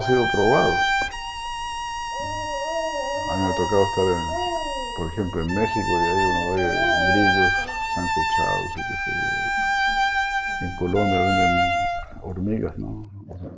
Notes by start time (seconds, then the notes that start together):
0.00 G5
1.11 A#5
5.48 A5
6.57 G5
7.67 A5
8.77 G5
10.94 F5